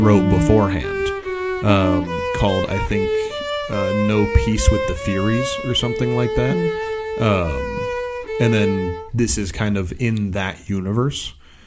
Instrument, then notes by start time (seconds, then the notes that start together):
violin
0.00 D4
0.81 G4
1.24 F#4
1.65 D4
2.06 B4
2.47 C5
2.68 A#4
2.91 A4
3.30 D5
3.71 C5
4.11 A#4
4.56 C5
4.95 C#5
5.80 A4
7.42 B4
8.26 A4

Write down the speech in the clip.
wrote beforehand, um, called I think uh, "No Peace with the Furies" or something like that. Hmm. Um, and then this is kind of in that universe,